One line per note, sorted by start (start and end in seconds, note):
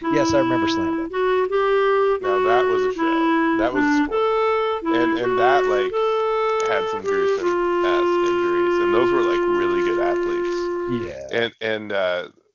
0.01 1.10 E4
1.10 1.47 F#4
1.48 2.20 G4
2.20 2.94 F#4
2.94 3.68 E4
3.71 4.08 D4
4.08 4.81 A4
4.81 5.19 E4
5.20 5.90 F#4
5.90 7.01 A4
7.03 7.39 G4
7.39 11.10 F4